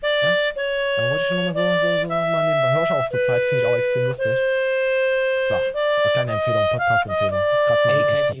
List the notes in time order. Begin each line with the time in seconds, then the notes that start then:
0.02 D5
0.55 C#5
1.54 D5
2.08 E5
3.10 B4
4.17 C5
5.74 D5
6.26 D#5
6.78 F5
7.07 D#5
7.30 D5